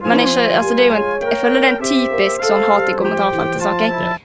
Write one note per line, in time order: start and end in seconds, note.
0.00 0.60 F3
0.00 1.19 F4
0.00 0.61 C5
0.00 1.21 G#5
0.60 0.90 G3
0.60 0.91 A#4
0.90 1.20 G#3
0.90 1.79 C#5
1.20 1.79 A#3
1.20 1.80 A#4
1.20 1.80 G5
1.79 2.08 C4
1.79 2.39 G4
1.79 4.17 C5
1.79 2.38 E5
2.10 2.39 A#3
2.38 2.71 A3
2.38 3.00 A4
2.38 2.97 F5
2.72 2.98 G3
2.98 3.28 F3
2.98 3.59 G4
2.98 3.60 G5
3.32 3.60 E3
3.59 4.17 F3
3.59 3.89 F4
3.59 4.17 A5
3.89 4.17 E4